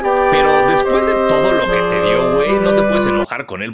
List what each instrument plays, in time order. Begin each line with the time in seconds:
0.00 bassoon B3, clarinet G4, oboe D5, flute G5
0.84 bassoon C4, oboe C5, flute D#5
1.65 bassoon F3, clarinet G#4, flute D5
2.44 bassoon G3, clarinet G4, oboe B4
2.89 clarinet F4